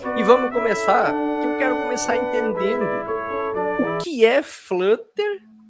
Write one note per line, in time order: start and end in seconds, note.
0.00 0.53 B3
0.00 0.52 F#4
0.00 0.50 B4
0.00 0.50 D5
0.50 1.04 C#4
0.50 1.03 E4
0.50 2.03 A4
0.50 1.01 E5
1.02 2.54 D4
1.02 1.75 D4
1.02 2.53 F#5
1.75 2.00 C#4
2.03 2.31 B3
2.03 3.03 B4
2.31 2.55 A3
2.55 3.06 G#3
2.55 3.54 E4
2.55 2.79 E5
2.79 3.04 D5
3.06 3.30 A3
3.06 3.81 A4
3.06 3.54 C#5
3.30 3.53 C#4
3.53 3.78 F#3
3.53 3.80 D4
3.53 4.04 D5
3.78 4.04 E3
3.78 4.04 G#4
3.85 4.04 E4